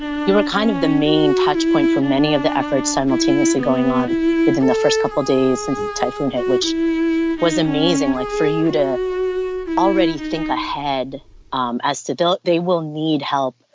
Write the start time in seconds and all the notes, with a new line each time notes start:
0.00 D4
0.53 C#4
1.04 F#4
1.54 E4
2.02 D4
3.10 E4
3.58 B3
4.07 E4
4.61 A4
5.08 G#4
6.36 F#4
6.62 E4
7.38 D#4
7.64 C#4
8.14 G#4
8.66 F#4
9.66 E4
10.17 D#4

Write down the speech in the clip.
You were kind of the main touch point for many of the efforts simultaneously going on within the first couple days since the typhoon hit, which was amazing. Like for you to already think ahead um, as to they will need help,